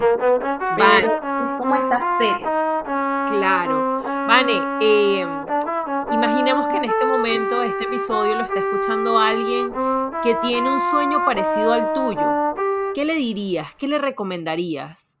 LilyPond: \new Staff \with { instrumentName = "trombone" } { \time 4/4 \tempo 4 = 148 ais8 b8 cis'8 fis'8 f'8 dis'8 cis'4 | c'4 f'4 dis'4 cis'4~ | cis'4 c'4 cis'2~ | cis'4. d'8 e'8 cis'8 d'4~ |
d'4 a'4 g'2 | fis'4 g'2. | c'4 e'4 f'2 | dis'2 d'4 g'4 | }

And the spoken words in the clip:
Pero es como esa sed. Claro. Vane, em, imaginemos que en este momento, este episodio lo está escuchando alguien que tiene un sueño parecido al tuyo. ¿Qué le dirías? ¿Qué le recomendarías?